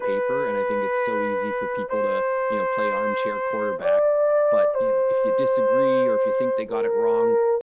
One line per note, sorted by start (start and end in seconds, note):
0.00 1.89 B4
1.89 3.79 C5
3.81 4.74 D5
4.74 6.65 C5
6.69 7.61 A#4